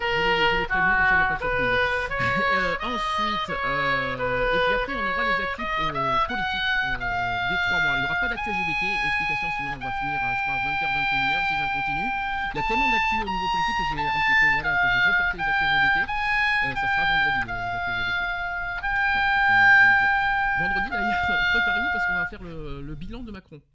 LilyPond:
\new Staff \with { instrumentName = "oboe" } { \time 4/4 \tempo 4 = 86 ais'4 fis'4 b'4 cis''4 | dis''4 cis''4 b'4 cis''4 | dis''8 e''8 fis''4 f''2 | gis''2 g''2~ |
g''2 a''4 ais''4 | a''4 f''4 g''4 gis''4 | g''4 f''2 g''4~ | g''2 f''2 | }